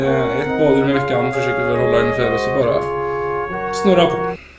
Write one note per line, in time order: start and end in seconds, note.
0.00 0.45 A#3
0.00 0.46 C#4
0.00 0.87 A#4
0.00 0.89 F#5
0.45 0.88 C4
0.45 0.90 D#4
0.88 1.77 C#4
0.88 1.12 F4
0.88 1.32 G#4
0.88 1.74 F5
1.12 1.32 F#4
1.32 2.19 G#4
1.32 2.19 C#5
1.74 2.63 G#3
1.74 2.61 D#5
2.19 2.61 F#4
2.19 2.62 C5
2.61 3.48 C#3
2.61 3.48 F4
2.61 3.49 G#4
2.61 4.35 C#5
3.48 3.92 F#3
3.48 4.36 F#4
3.48 4.36 A#4
3.94 4.36 F3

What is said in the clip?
Ett badrum i veckan försöker vi väl hålla ungefär och så bara snurra på.